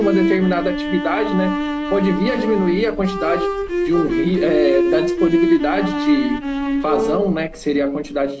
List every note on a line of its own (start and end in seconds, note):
0.00 0.40 E4
0.40 3.03 D4
3.03 3.67 G4
3.69 3.90 F4
3.92 4.09 G4
4.09 4.30 E4
4.35 5.17 F4
5.17 5.59 E4
5.59 6.41 D4
6.41 6.84 C#4
6.86 7.28 A3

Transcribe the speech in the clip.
uma determinada atividade, né, pode vir a diminuir a quantidade de um é, da disponibilidade de vazão, né, que seria a quantidade